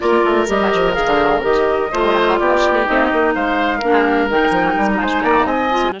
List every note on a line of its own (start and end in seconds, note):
0.00 0.24 A#3
0.00 0.47 F4
0.00 1.91 A#4
0.00 0.47 D5
0.24 0.48 A3
0.47 0.72 G3
0.47 0.92 G4
0.47 0.94 D#5
0.73 0.97 F3
0.92 1.06 D#3
0.92 1.40 G#4
0.92 1.41 F5
1.06 1.41 D3
1.41 1.91 D#3
1.41 1.89 G4
1.41 2.37 D#5
1.91 2.39 A3
1.91 2.84 F4
1.91 2.39 C5
2.37 2.87 B3
2.37 3.34 G4
2.37 2.85 D5
2.84 3.12 C4
2.84 3.80 D#4
2.84 3.33 D#5
3.12 3.35 A#3
3.34 3.82 G#3
3.34 3.78 C5
3.34 4.29 F5
3.78 4.28 A#3
3.78 4.30 D4
3.78 4.97 A#4
4.28 4.50 D#3
4.28 5.70 D#4
4.28 4.91 G5
4.50 4.74 F3
4.77 5.00 G3
4.92 5.00 A#5
5.00 5.23 G#3
5.00 5.23 C5
5.00 5.24 G#5
5.23 5.45 A#3
5.23 5.46 D5
5.23 5.47 A#5
5.45 5.92 C4
5.45 5.92 D#5
5.45 5.92 G#5
5.70 5.92 F4